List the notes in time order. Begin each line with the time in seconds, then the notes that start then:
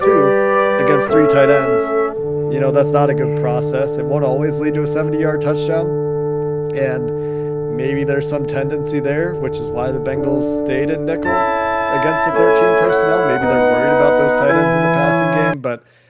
0.00 G3 G4 B4 D5
1.08 A3 C#4 A4 E5
2.14 D3 D4 F#5
10.19 D4
11.23 C#4 E4 A5
12.32 A3 C#5 G#5
12.88 F#5
13.40 B3 D#4 B4
14.47 E3 E4 G#5
15.01 C#5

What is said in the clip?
too against three tight ends. You know, that's not a good process. It won't always lead to a 70 yard touchdown. And maybe there's some tendency there, which is why the Bengals stayed in nickel against the 13 personnel. Maybe they're worried about those tight ends in the passing game, but